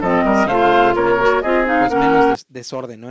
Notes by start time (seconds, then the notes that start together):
0.00 F3 C4 A4 D#5
0.24 G3 A#4
0.47 A3 F4 C5 F5
0.95 A#3 A#4 C#5
1.18 F#4
1.41 C4 F4 G#4 D#5
1.64 D#4 F5
1.89 A#3 C#4 A#4 F#5